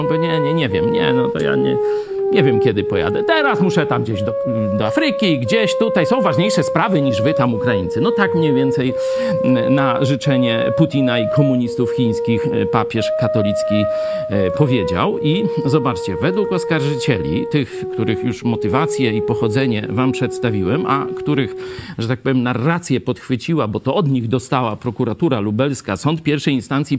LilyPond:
\new Staff \with { instrumentName = "horn" } { \time 4/4 \tempo 4 = 88 b'4 ais'4 gis'4 g'4 | gis'2 cis''2 | c''2 cis''4 b'8 ais'8~ | ais'4 c''2 cis''4 |
dis''4 ais'2 dis''4~ | dis''4 cis''8 b'8 ais'2~ | ais'2 fis'4 gis'4~ | gis'4 fis'2. | }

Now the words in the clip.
On powiedział, nie, nie, nie wiem, nie, no to ja nie, Nie wiem, kiedy pojadę. Teraz muszę tam gdzieś do, do Afryki, gdzieś tutaj. Są ważniejsze sprawy niż wy tam, Ukraińcy. No tak mniej więcej na życzenie Putina i komunistów chińskich e, papież katolicki e, powiedział. I zobaczcie, według oskarżycieli, tych, których już motywację i pochodzenie wam przedstawiłem, a których, że tak powiem, narrację podchwyciła, bo to od nich dostała prokuratura lubelska, sąd pierwszej instancji